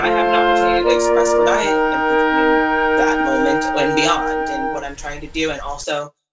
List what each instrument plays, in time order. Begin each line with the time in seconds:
0.00 bassoon A3, clarinet F4, oboe C5, flute F5
0.82 bassoon A#3, oboe A#4, flute D5
1.61 bassoon D#3, clarinet D#4, flute G5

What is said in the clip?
I have an opportunity to express what I am thinking in that moment and beyond and what I'm trying to do. And also,